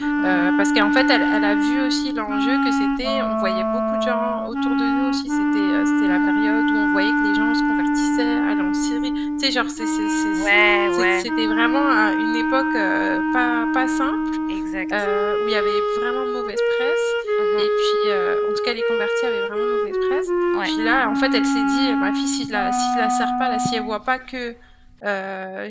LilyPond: \new Staff \with { instrumentName = "clarinet" } { \time 4/4 \tempo 4 = 80 d'2. cis'4 | a2 cis'4 d'4~ | d'1~ | d'4 dis'4 f'4 dis'4~ |
dis'1 | gis'2 ais'4 gis'4~ | gis'4 ais'4 gis'8 fis'8 f'8 dis'8 | cis'2 b2 | }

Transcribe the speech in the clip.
Mmh parce qu'en fait, elle elle a vu aussi l'enjeu que c'était on voyait beaucoup de gens autour de nous aussi, c'était, c'était la période où on voyait que les gens se convertissaient, allaient en Syrie. Tu sais, genre, c'est Ouais, ouais, c'était vraiment, une époque, pas pas simple, exact. où il y avait vraiment mauvaise presse Mmh et puis, en tout cas les convertis avaient vraiment mauvaise presse. Ouais, Puis là, en fait, elle s'est dit: «Ma fille, si je la si je la serre pas là, si elle voit pas que, je